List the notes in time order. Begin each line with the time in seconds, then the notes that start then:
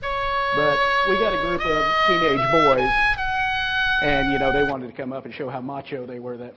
0.02 C#5
1.59 D#5
2.36 E5
2.77 G#5
3.17 F#5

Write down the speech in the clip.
but we got a group of teenage boys, and you know they wanted to come up and show how macho they were that